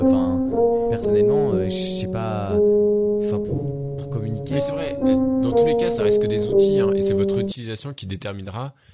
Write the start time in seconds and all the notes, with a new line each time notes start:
0.00 C4
0.52 A#3
1.02 G#3
1.49 F#3
2.49 G#3
3.50 C#3
4.50 C#4
5.01 C4
5.51 A#3
5.97 G#3
6.50 G3